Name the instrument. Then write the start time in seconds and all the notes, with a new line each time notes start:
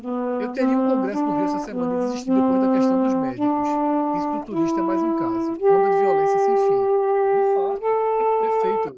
saxophone
0.00 B3
0.55 C4
1.10 D4
1.69 B3
2.22 C4
3.33 D4
4.48 E4
5.57 G4
7.78 A4